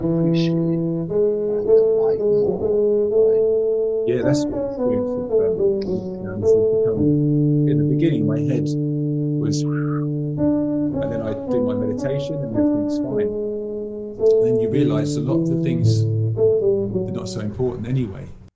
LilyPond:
\new Staff \with { instrumentName = "tuba" } { \time 4/4 \tempo 4 = 110 e2 gis4 a4 | gis8 fis16 gis4 a2 d'16~ | d'16 cis'8 b4 a8 g8 fis4 a16~ | a8. d2.~ d16~ |
d2. d'4 | cis'4 b4 cis'4 d'4 | gis2 a4 d4 | e4 a,4 a8 g8 fis4 | }